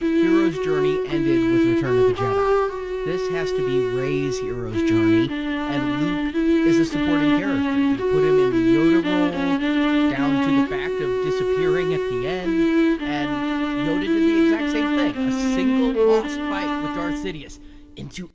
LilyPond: \new Staff \with { instrumentName = "viola" } { \time 4/4 \tempo 4 = 111 e'4 fis'4 e'4. fis'8 | g'4 fis'2.~ | fis'8. e'4 d'2 e'16~ | e'8. d'4 cis'4 fis'4 e'16~ |
e'8. d'8 cis'8 d'4 cis'4 fis'16~ | fis'2. e'4 | d'2 e'4 d'4 | c'4. a8 d'2 | }